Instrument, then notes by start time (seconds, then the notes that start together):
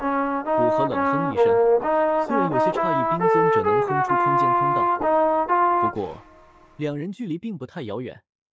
trombone
0.00 C#4
0.45 D#4
0.91 C#4
1.34 A#3
1.83 D#4
2.28 C#4
2.51 D#4
2.76 E4
3.20 A4
3.63 G#4
3.87 F#4
4.08 F4
5.02 D#4
5.48 F4